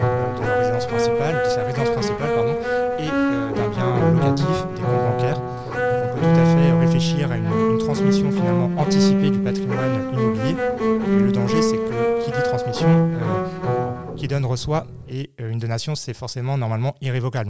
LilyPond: \new Staff \with { instrumentName = "double bass" } { \time 4/4 \tempo 4 = 136 b,4 b4 ais4 b4 | ais8 gis8 ais4 b4 cis'4 | gis8 fis8 e8 cis8 fis4 b,4~ | b,4 b4 e2~ |
e4 a4 g4 f4 | g2 c'4 a8 c'8 | b8 a8 g4 a4 ais4 | b4 e4 fis4 b,4 | }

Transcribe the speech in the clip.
euh, de leur résidence principale, de sa résidence principale, pardon, et euh, d'un bien locatif, des comptes bancaires. Donc on peut tout à fait réfléchir à une, transmission finalement anticipée du patrimoine immobilier. Mais le danger, c'est que qui dit transmission, qui donne reçoit, et une donation, c'est forcément normalement irrévocable.